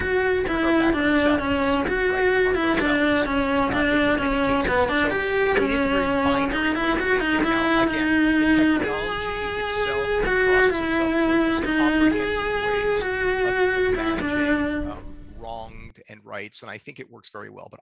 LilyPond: \new Staff \with { instrumentName = "cello" } { \time 4/4 \tempo 4 = 129 fis'4 e'4 d'4 cis'4 | fis'4. e'8 d'4 cis'4 | d'4 cis'4 b8 d'8 g'4 | cis'2 dis'8 e'8 fis'8 dis'8 |
e'4 dis'2 gis'4~ | gis'2 fis'4 e'4~ | e'4 dis'4 gis'2 | fis'2 e'8 d'4. | }